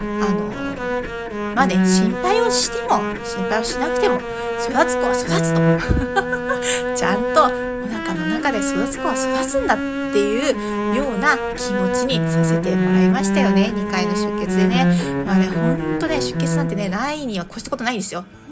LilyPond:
\new Staff \with { instrumentName = "cello" } { \time 4/4 \tempo 4 = 114 gis4 cis'8 b8 ais8 gis8 fis4 | b4 ais8 gis8 ais4 b4 | ais4 b4 e4 b4~ | b2. e'8 dis'8 |
cis'4 c'4 cis'2 | gis4 ais4 b4 e4 | fis4 g4 gis4. fis8 | f8 cis8 fis8 e8 dis8 b,8 e4 | }